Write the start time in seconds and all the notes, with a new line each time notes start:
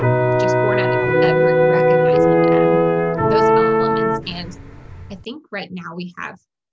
0.00 B2 D#4 F#4 B4
1.06 D#3 B3
2.12 E3 E4 G#4
3.16 C#3 A3 A4